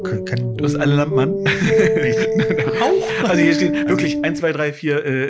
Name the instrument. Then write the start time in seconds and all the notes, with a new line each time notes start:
tuba
0.00 F#3
0.58 D3
1.09 G3
1.66 A3
3.32 D4